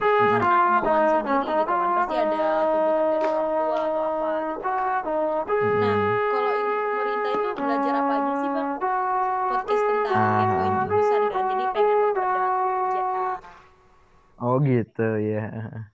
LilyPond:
\new Staff \with { instrumentName = "trombone" } { \time 4/4 \tempo 4 = 143 gis'4 f'4 dis'4 cis'8 dis'8 | f'4 dis'2.~ | dis'2. fis'4 | dis'4 gis'2.~ |
gis'2 cis'2~ | cis'4 fis'2 gis'4 | fis'2 gis'4 fis'4 | gis'4 fis'2. | }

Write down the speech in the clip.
Mm-mm. karena kemauan sendiri gitu kan. Pasti ada tuntutan dari orang tua atau apa gitu kan. Nah, kalau ilmu pemerintah itu belajar apa aja sih bang? Podcast tentang Ah, kepoin jurusan kan. Jadi pengen memperdalam aja. Oh gitu ya.